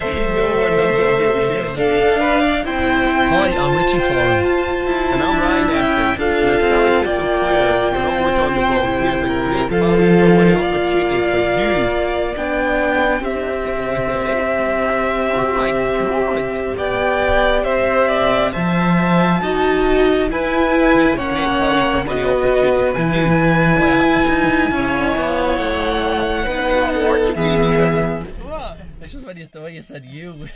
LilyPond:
<<
  \new Staff \with { instrumentName = "violin" } { \time 4/4 \tempo 4 = 68 e''2 f''4 g''4 | a''8 g''8 a''4. g''8 f''4 | g''2. f''4~ | f''2 g''4 e''4~ |
e''2. g''4 | e''4 a''2 gis''4 | fis''4 dis''4 gis''2~ | gis''4 fis''2 e''4 | }
  \new Staff \with { instrumentName = "violin" } { \time 4/4 c''2 a'8 b'16 d''16 c''4~ | c''2 e''4 a'4 | d''4 c''4. ais'8 a'4 | d''2. c''4~ |
c''2. d''4 | c''8 d''8 e''4 dis''4 b'4 | cis''4 b'2. | cis''2 b'8 a'8 gis'4 | }
  \new Staff \with { instrumentName = "viola" } { \time 4/4 a'2 d'4 e'4 | f'2 e'4 f'4~ | f'2 e'4 f'4~ | f'2 d'4 g'4~ |
g'1~ | g'4 c''4 fis'4 e'4 | cis'4 fis'4 e'2~ | e'2 dis'4 b4 | }
  \new Staff \with { instrumentName = "cello" } { \time 4/4 a2 d'4 c'4 | f'4. e'8 d'8 cis'8 d'8 c'8 | ais4 c'4 c4 f4 | ais2 b4 c'4~ |
c'2. b4 | c'4 f4 dis'4 e'4 | ais4 b4 e4 e'8 dis'8 | cis'8 b8 a4 b4 e4 | }
>>